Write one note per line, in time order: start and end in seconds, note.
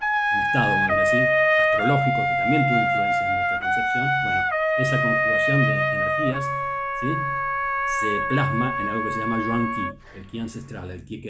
0.00 0.88 G#5
0.88 1.79 D#5
1.79 3.60 F5
3.61 4.51 F#5
4.51 6.33 D#5
6.33 9.97 C#5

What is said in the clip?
un estado, vamos a decir así, astrológico que también tuvo influencia en nuestra concepción, bueno, esa conjugación de energías ¿sí? se plasma en algo que se llama Yuan Qi, el Qi ancestral, el Qi que